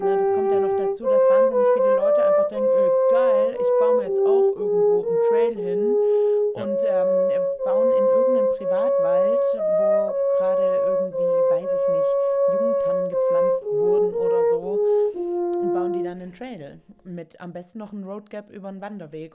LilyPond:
\new Staff \with { instrumentName = "horn" } { \time 4/4 \tempo 4 = 119 g'2 c''4 b'8 c''8 | d''4 c''2 b'4 | g'4 gis'4 ais'4 gis'4~ | gis'4 cis''2 c''4~ |
c''4 cis''2 dis''4 | cis''2 c''4 cis''4~ | cis''2 c''4 gis'4 | ais'4 gis'4 f'2 | }